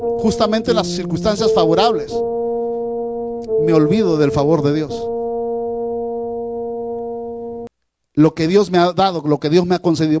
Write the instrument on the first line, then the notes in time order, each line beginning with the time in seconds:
tuba
0.00 A#3
0.66 F3
1.37 A3
2.09 A#3
3.46 A3
4.89 A#3